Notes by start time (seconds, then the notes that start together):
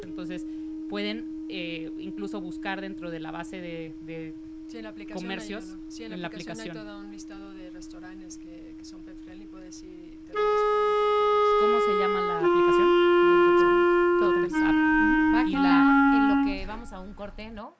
0.00 D#4
10.34 G#4
12.40 F4
14.50 D#4
15.51 C#4